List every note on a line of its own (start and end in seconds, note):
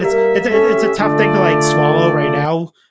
0.00 0.49 G3
0.00 0.50 A#3
0.00 0.48 A#4
0.00 1.00 E5
0.48 0.97 A3
0.48 0.98 C#4
0.48 0.72 A4
0.73 0.98 G4
0.97 2.44 D3
0.97 2.45 A3
0.97 2.45 F4
0.97 2.45 D5